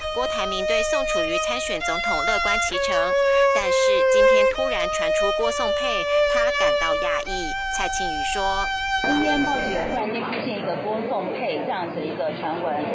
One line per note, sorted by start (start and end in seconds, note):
0.00 1.80 D#5
1.80 2.71 F5
2.72 3.62 C#5
3.62 4.53 C5
4.54 5.42 D#5
5.42 7.24 D5
7.25 9.98 G5